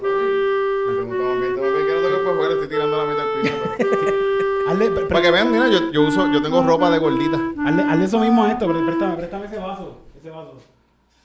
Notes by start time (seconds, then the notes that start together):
0.00 G4
1.06 F#4
1.58 G4
2.70 A4
3.79 G4
5.11 F4
5.37 E4
5.93 D4
6.46 C4
6.74 D4
7.00 E4
7.54 D4
8.10 B3
8.62 E4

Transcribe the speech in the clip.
Sí, estamos, estamos bien, estamos bien. Que no tengo que jugar, estoy tirando la mitad del piso, pero... Hazle, pre- Para que vean, mira, yo, yo uso, yo tengo ropa de gordita. hazle, hazle eso mismo a esto, pero préstame, préstame ese vaso. Ese vaso.